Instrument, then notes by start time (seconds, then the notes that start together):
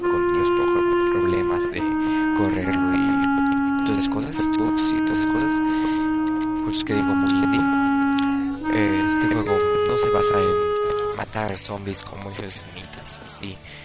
clarinet
0.00 F4
1.75 D#4
2.59 C#4
4.31 D#4
6.86 C#4
8.60 D#4
9.43 G#4